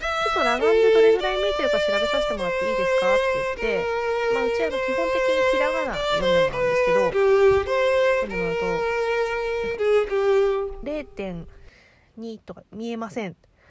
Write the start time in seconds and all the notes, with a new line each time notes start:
0.00 E5
0.59 A4
1.19 D5
2.37 C5
3.56 A#4
4.70 C5
5.93 D5
6.20 C5
6.52 B4
7.13 G4
7.66 C5
8.30 A#4
9.77 G#4
10.09 G4